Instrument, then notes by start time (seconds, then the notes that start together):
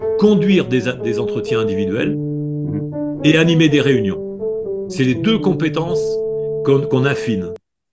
tuba
0.00 A3
0.27 G#3
0.49 F#3
0.98 G#3
1.46 A3
1.96 D3
2.92 D4
3.19 C#4
3.41 B3
3.67 A3
3.90 G3
4.39 A3
4.64 G3
4.87 F#3
5.12 E3
5.36 D3
5.86 A3